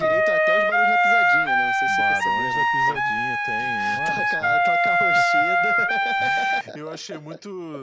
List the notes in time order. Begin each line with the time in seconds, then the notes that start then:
0.00 D#5
0.71 F5
1.46 G5
2.20 A#5
2.94 G#5
4.42 F5
5.88 G5